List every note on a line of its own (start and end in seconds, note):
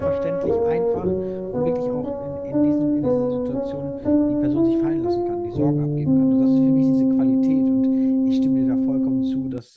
0.00 0.48 C#4
0.48 0.99 A#3
1.03 1.53 F#3
1.53 2.03 B3
2.03 2.52 C#4
2.52 3.02 D4
3.03 3.53 B3
3.53 4.03 C#4
4.05 4.54 D4
4.54 5.03 E4
5.03 5.54 F4
5.55 6.05 D3
6.05 9.58 C4